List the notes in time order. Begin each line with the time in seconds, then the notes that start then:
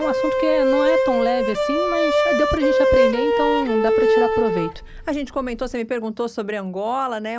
0.00 C5
1.54 D5
2.60 C5
3.13 A#4
3.67 A4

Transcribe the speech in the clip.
Um assunto que é, não é tão leve assim, mas deu pra gente aprender, então dá pra tirar proveito. A gente comentou, você me perguntou sobre Angola, né?